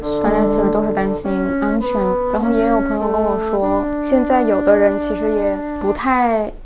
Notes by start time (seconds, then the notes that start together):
0.00 D3
1.22 C#4
1.79 B3
2.40 C#4
2.99 A3
3.61 D4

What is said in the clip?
大家其实都是担心安全，然后也有朋友跟我说，现在有的人其实也不太